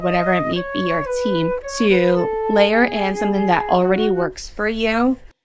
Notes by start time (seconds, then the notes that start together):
0.00 D#5
0.55 C#5
1.05 B4
1.62 C#5
1.90 B4
2.16 A4
2.70 G#4
3.78 F#4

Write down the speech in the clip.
whatever it may be, or tea, to layer in something that already works for you